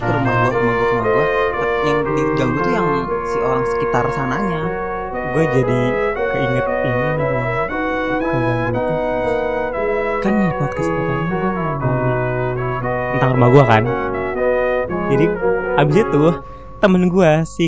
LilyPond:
<<
  \new Staff \with { instrumentName = "trumpet" } { \time 4/4 \tempo 4 = 117 ais'8 c''8 d''4 dis''4 d''4 | c''2 cis''2~ | cis''2 dis''4 e''4 | fis''4 dis''4 e''4 fis''4 |
gis''4 fis''2 e''4 | dis''8 cis''2~ cis''8 b'4~ | b'8 cis''8 dis''4 e''4 fis''8 e''8 | dis''4 cis''8 b'8 ais'4 gis'4 | }
  \new Staff \with { instrumentName = "horn" } { \time 4/4 f'4 ais'4 c''4 ais'4~ | ais'4 a'4 ais'2~ | ais'2 b'2 | cis''4. b'4 ais'8 b'4~ |
b'1~ | b'2 ais'4 fis'4~ | fis'4 b'4 ais'8 gis'8 fis'4~ | fis'4 gis'4 fis'2 | }
  \new Staff \with { instrumentName = "trombone" } { \time 4/4 d'8 dis'8 f'2. | g'4 f'2.~ | f'4 fis'2 gis'4 | fis'2 e'4 fis'4 |
e'4 dis'2 e'4 | fis'4 gis'4 fis'8 e'8 dis'4~ | dis'8 e'8 fis'4 e'4 cis'4 | b4 gis4 ais8 b8 cis'4 | }
  \new Staff \with { instrumentName = "tuba" } { \time 4/4 ais,4 ais4 a4 ais4 | dis4 f4 ais2~ | ais4 fis4 b8 ais8 gis4 | ais4 b4 cis'4 dis'4 |
e'4 b4 ais4 gis4 | fis4 e4 fis4 b,4~ | b,4 b4 cis'4 ais4 | b4 f4 fis4 cis4 | }
>>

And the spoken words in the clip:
ke rumah gua, ke rumah gua, ke rumah gua. Tapi yang diganggu tuh yang si orang sekitar sananya. Gue jadi keinget ini yang rumah keganggu itu. Kan di podcast pertama gue ngomong tentang rumah gue kan. Heeh. Jadi abis itu temen gue si